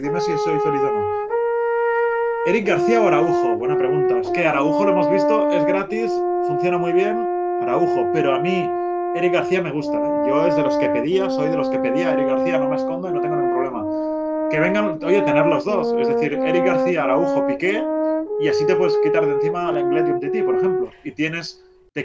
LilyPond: \new Staff \with { instrumentName = "horn" } { \time 4/4 \tempo 4 = 92 gis'2 ais'2 | f'4. fis'4 f'16 dis'16 d'4~ | d'4 f'2.~ | f'2. d'4~ |
d'4 c'2. | f'4 dis'2 d'4 | ais4 c'4 cis'4 dis'4 | gis'2 f'4 fis'4 | }